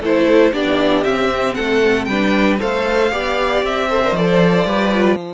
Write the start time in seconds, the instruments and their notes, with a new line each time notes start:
0.00 cello A3, viola E4, violin A4 C5
0.52 cello B3, viola D4, violin G4 D5
1.03 viola C4, cello C4, violin E5
1.54 cello A3, violin A4 F#5
2.04 cello G3, viola D4, violin B4 G5
2.59 cello A3, viola A4, violin C5 F5
3.11 cello B3, viola G4, violin D5
3.62 cello C4, violin E5
3.88 viola A4, violin C5
4.03 viola A#4
4.12 cello F3, viola A4, violin D5
4.66 cello G3, viola G4, violin B4
4.93 viola F4